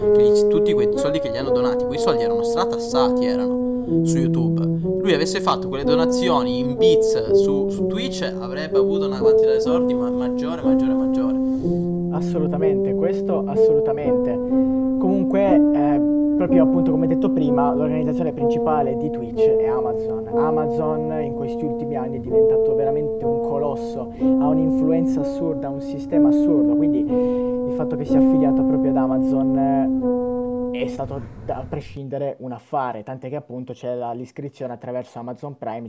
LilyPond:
\new Staff \with { instrumentName = "tuba" } { \time 4/4 \tempo 4 = 62 gis4 cis'8 b8 ais4 b4 | e4 fis4 b4 a8 g8 | fis4 g8 a8 b4 c'4 | f4 g4 a8 b8 c'4 |
d'4 c'4 b4 ais4 | a4 ais2 a4 | ais4 c'4 cis'4 d'4 | b4 c'2 b4 | }